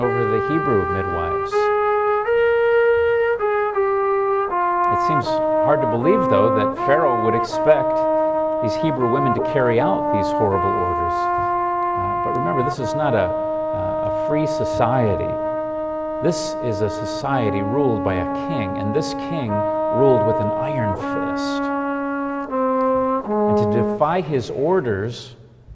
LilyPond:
\new Staff \with { instrumentName = "trombone" } { \time 4/4 \tempo 4 = 80 g'2 gis'4 ais'4~ | ais'8 gis'8 g'4 f'4 dis'4 | c'4 f'4 dis'2 | f'8 dis'8 d'4 f'2~ |
f'4 dis'2.~ | dis'2. cis'4~ | cis'2 dis'2 | cis'2 c'4 gis4 | }